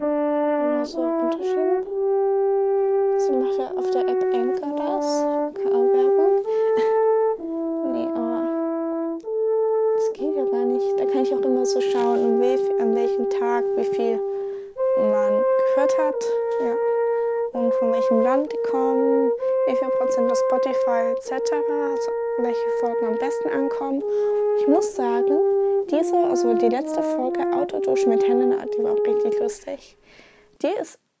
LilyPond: \new Staff \with { instrumentName = "horn" } { \time 4/4 \tempo 4 = 65 d'4 e'8 fis'8 g'2 | fis'4 d'4 g'4 a'4 | e'2 a'4 g'4~ | g'1 |
c''4. ais'4. c''4 | ais'4 c''2 ais'4~ | ais'2 gis'4 g'4 | f'4 dis'8 f'8 g'4 gis'4 | }